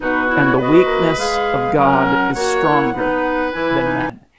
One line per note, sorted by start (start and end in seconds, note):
0.00 0.58 B2
0.00 0.27 D#4
0.00 0.57 F#4
0.00 0.30 B4
0.27 0.57 E4
0.27 0.59 C#5
0.57 0.85 B3
0.57 1.16 F#4
0.57 1.74 B4
0.57 1.18 D#5
0.85 1.14 A#3
1.16 1.76 G#3
1.16 1.75 G#4
1.16 1.77 F5
1.76 2.34 F#3
1.76 2.35 C#4
1.76 2.34 A#4
1.76 3.53 F#5
2.34 2.93 A#3
2.34 2.64 F#4
2.34 2.93 C#5
2.67 2.94 E4
2.93 3.51 B3
2.93 3.52 D#4
2.99 4.10 B4
3.52 4.10 E3
3.52 3.81 E4
3.52 4.10 G#5
3.82 4.10 D#4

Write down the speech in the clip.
and the weakness of God is stronger than men.